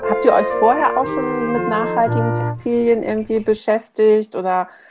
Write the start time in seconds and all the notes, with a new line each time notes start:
0.00 A3 F4 C5 F5
0.27 D#5
0.49 A#3 D5
0.76 A#4
1.02 D#3 G4 C5
1.53 F3 F4 A4
1.80 D#4
2.03 A#2 D4 F4 A#4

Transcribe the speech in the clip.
Habt ihr euch vorher auch schon mit nachhaltigen Textilien irgendwie beschäftigt oder